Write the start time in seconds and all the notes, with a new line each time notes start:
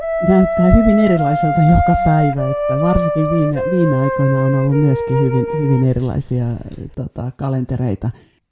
0.00 E5
1.17 F5
2.36 D5
3.54 C5
4.70 A#4